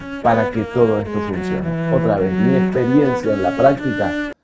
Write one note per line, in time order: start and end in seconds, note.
0.00 0.25 C#4
0.25 0.52 B3
0.54 1.06 A#3
1.06 1.33 G#3
1.36 1.62 F#3
1.62 2.16 E3
2.19 2.73 F#3
2.73 3.24 B3
3.24 3.78 C#4
3.78 4.32 D4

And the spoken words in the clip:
para que todo esto funcione. Otra vez, mi experiencia en la práctica